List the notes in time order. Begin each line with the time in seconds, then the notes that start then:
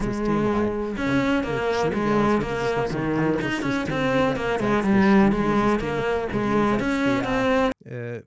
0.00 G#3
0.97 C#4
1.43 A#3
1.93 G#3
2.41 A#3
2.91 D#3
3.41 D#4
3.62 C#4
3.90 C4
4.36 A#3
4.59 G#3
4.83 G3
5.31 G#3
5.79 A#3
6.32 G#3
6.79 C#4
7.24 C4